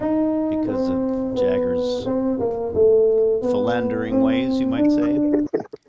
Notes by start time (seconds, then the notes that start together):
0.00 D#4
0.67 C4
1.35 B3
2.05 C4
2.39 A#3
2.74 A3
3.41 B3
4.10 C4
4.76 D4